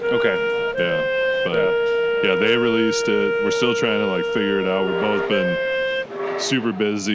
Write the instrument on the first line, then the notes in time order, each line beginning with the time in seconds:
clarinet
0.00 A#4
0.74 C5
1.50 A#4
5.29 C5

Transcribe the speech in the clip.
okay, Yeah, but Yeah. yeah. they released it. We're still trying to like figure it out. We've both been super busy.